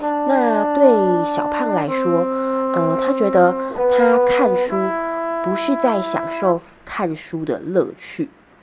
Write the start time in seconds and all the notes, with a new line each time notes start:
0.00 D4
1.86 C4
3.76 B3
4.69 E4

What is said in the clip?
那对小胖来说，呃，他觉得他看书不是在享受看书的乐趣，